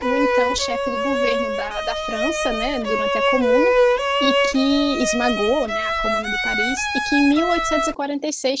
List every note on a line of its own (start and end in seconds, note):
0.01 0.57 B4
0.58 1.70 C#5
1.70 2.84 D#5
2.84 3.40 C#5
3.40 3.97 B4
3.97 4.54 C#5
4.54 5.67 D#5
5.68 6.23 E5
6.23 6.76 F#5
6.76 7.33 G#5
7.35 7.92 E5